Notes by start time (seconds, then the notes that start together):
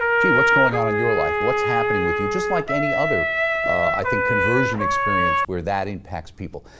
0.00 A#4
0.72 G#4
2.67 E5
4.03 B4
4.78 C#5